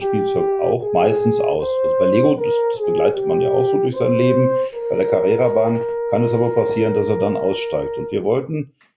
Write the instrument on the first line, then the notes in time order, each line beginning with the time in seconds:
horn
0.00 G4
0.80 G#4
1.59 C5
2.37 A#4
2.76 G#4
3.13 G4
3.92 C5
4.73 A#4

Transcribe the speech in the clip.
Spielzeug auch, meistens aus. Also bei Lego, das, das begleitet man ja auch so durch sein Leben. Bei der Carrera-Bahn kann es aber passieren, dass er dann aussteigt. Und wir wollten